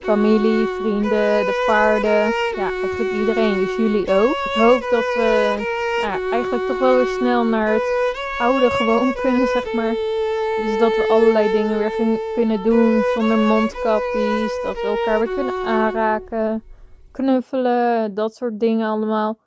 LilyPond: \new Staff \with { instrumentName = "violin" } { \time 4/4 \tempo 4 = 118 fis'2 b'2 | ais'4 fis'2. | cis''4. b'4. ais'4 | fis'2. b'4 |
cis''2 b'4 a'4~ | a'1~ | a'4 b'4 cis''4 b'4~ | b'4 ais'4 fis'2 | }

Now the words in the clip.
Familie, vrienden, de paarden. Ja, eigenlijk iedereen. Dus jullie ook. Ik hoop dat we nou, eigenlijk toch wel weer snel naar het oude gewoon kunnen, zeg maar. Dus dat we allerlei dingen weer kunnen doen zonder mondkapjes. Dat we elkaar weer kunnen aanraken. Knuffelen, dat soort dingen allemaal.